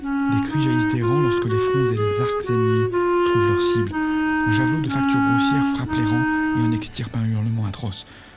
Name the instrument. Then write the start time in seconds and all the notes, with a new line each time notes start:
clarinet
0.00 C#4
0.48 D#4
0.99 F4
1.46 F#4
1.94 G#4
2.43 F#4
2.89 F4
3.89 D#4
4.86 C#4
5.85 D#4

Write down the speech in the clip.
Des cris jaillissent des rangs lorsque les fronts et les arcs ennemis trouvent leur cible. Un javelot de facture grossière frappe les rangs et en extirpe un hurlement atroce.